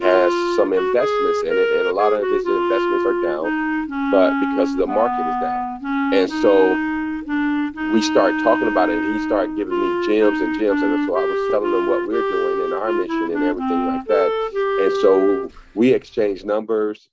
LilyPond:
\new Staff \with { instrumentName = "clarinet" } { \time 4/4 \tempo 4 = 124 f'4. fis'8 gis'4 ais'4 | gis'8 fis'8 f'2 dis'4 | cis'2 b2 | cis'4 dis'2 d'4 |
dis'1 | f'4 dis'4 d'4 g'4 | f'4 g'4. f'8 e'8 d'8 | c'4 a'4 g'2 | }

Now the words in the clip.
has some investments in it, and a lot of his investments are down but because the market is down. And so we started talking about it and he started giving me gems and gems. And so I was telling him what we're doing and our mission and everything like that. And so we exchanged numbers